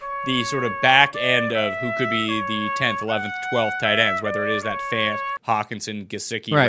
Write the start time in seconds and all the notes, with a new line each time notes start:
0.00 C#5
1.13 D5
1.53 E5
2.28 C#5
3.07 F#5
3.83 E5
4.23 D5
4.62 C#5